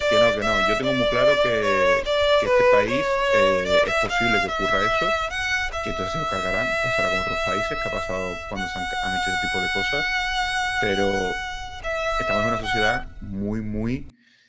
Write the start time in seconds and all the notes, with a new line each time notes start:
0.00 D5
0.41 E5
0.83 D5
1.62 C#5
2.05 D5
2.45 B4
2.88 C#5
3.65 D5
3.87 E5
4.09 F5
4.48 E5
5.29 F#5
5.72 E5
8.55 F#5
11.83 E5
12.62 F#5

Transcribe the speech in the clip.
que, no, que no. Yo tengo muy claro que, este país eh, es posible que ocurra eso, que entonces se lo cargarán, pasará como otros países, que ha pasado cuando se han hecho ese tipo de cosas. Pero estamos en una sociedad muy, muy